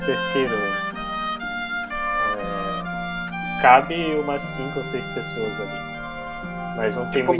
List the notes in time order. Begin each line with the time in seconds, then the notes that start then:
0.01 C5
0.46 D5
0.94 D#5
1.39 F5
1.89 D5
2.37 D#5
2.83 F5
3.31 G5
3.76 F5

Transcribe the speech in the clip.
pesqueiros. Cabe umas 5 ou 6 pessoas ali. Mas não tem Tipo, muito